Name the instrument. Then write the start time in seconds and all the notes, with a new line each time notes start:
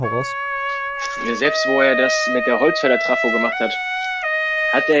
trumpet
0.02 C#5
1.43 D#5
2.82 E5
3.52 F#5
4.23 D#5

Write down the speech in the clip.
hau raus. Ja, Selbst wo er das mit der Holzfäller Trafo gemacht hat, hat er